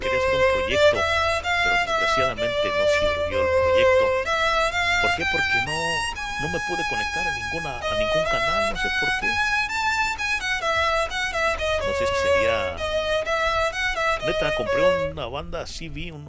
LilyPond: \new Staff \with { instrumentName = "violin" } { \time 4/4 \tempo 4 = 127 c''4. d''8 e''4 f''4 | e''4 d''2 c''4~ | c''4 e''4 f''4 g''4 | ais''4 gis''2.~ |
gis''8 dis''4 e''4 fis''4 gis''8~ | gis''8 a''4 gis''8 fis''8 e''4 fis''8 | e''8 dis''8 cis''2 dis''4 | e''4 fis''8 e''8 dis''4 cis''4 | }